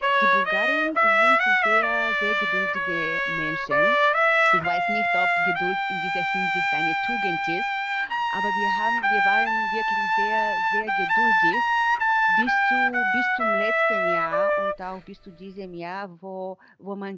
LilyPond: \new Staff \with { instrumentName = "trumpet" } { \time 4/4 \tempo 4 = 130 cis''4 dis''4 e''4 fis''8 e''8 | d''2 cis''2 | d''4 e''4 f''2 | g''1~ |
g''4. ais''2 g''8~ | g''8 a''2. g''8 | a''4 ais''4 a''4 g''4 | fis''4 e''2 d''4 | }